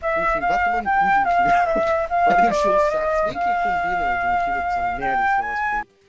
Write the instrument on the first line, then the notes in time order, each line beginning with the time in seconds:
flute
0.02 E5
0.40 F5
0.84 G5
1.24 F5
1.66 E5
2.09 F5
2.50 D5
2.89 D#5
3.34 F5
5.00 G5
5.41 G#5